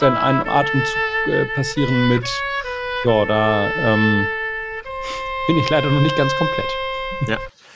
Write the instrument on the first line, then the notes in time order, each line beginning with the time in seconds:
oboe
0.00 E4
0.44 A4
1.76 B4
2.21 C#5
2.64 B4
3.06 A4
4.84 C5